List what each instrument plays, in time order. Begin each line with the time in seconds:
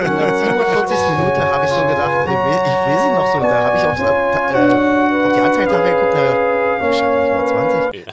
0.00 tuba F#3, trombone C#4, horn A#4, trumpet F#5
0.58 trombone F#4
0.86 horn B4, trumpet G#5
1.15 tuba C#3, horn C#5
1.69 trombone F4
2.00 horn B4
2.25 tuba F#3, trombone F#4, horn C#5, trumpet A#5
3.40 tuba B3, horn D5, trumpet G#5
3.96 tuba C#4, trombone F4, horn C#5
4.53 tuba D4, trombone F#4, trumpet F#5
5.11 horn B4
5.65 tuba C#4, trombone G#4, trumpet F5
6.79 tuba A#3, trombone C#4, horn C#5
7.36 horn B4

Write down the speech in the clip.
in der 47. Minute habe ich so gedacht, äh, ich weiß ich noch so, da habe ich aufs, äh, auf die Anzeigetafel geguckt und habe gedacht, wir schaffen nicht mal 20.